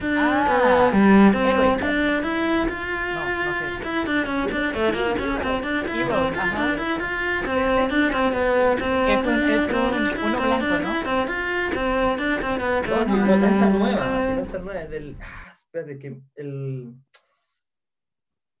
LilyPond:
\new Staff \with { instrumentName = "cello" } { \time 4/4 \tempo 4 = 133 d'4 b4 g4 c'4 | d'4 e'4 f'2~ | f'8 e'8 d'8 cis'8 d'8 a8 ais8 cis'8 | c'8 d'8 e'8 c'8 f'8 d'8 e'8 f'8~ |
f'8 c'4 d'8 c'8 b4 c'8~ | c'8 d'4 c'8 d'8 e'8 c'8 d'8 | e'8 c'8 f'4 c'4 d'8 c'8 | b8 a8 g2 c'4 | }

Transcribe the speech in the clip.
Ah, Héroes. No, no sé. Sí, Hero. Heroes, ajá. Grandes gigantes, creo que era que se Es un, es un, uno blanco, ¿no? No, no, no, es tan nueva, si no es tan nueva, es del. Ah, espérate, que el.